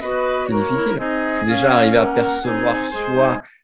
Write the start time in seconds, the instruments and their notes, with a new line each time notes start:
0.00 bassoon B3, clarinet F#4, oboe B4, flute D#5
0.46 bassoon A#3, oboe A#4, flute C#5
0.72 clarinet E4
0.97 bassoon C4, clarinet D#4, oboe G#4, flute D#5
1.45 bassoon C#4, clarinet C#4, flute F5
1.93 bassoon A#3, oboe A#4, flute F#5
2.42 bassoon C4, clarinet D#4, oboe G#4, flute G#5
2.90 bassoon G#3, clarinet G#4, oboe C5
3.13 clarinet D#4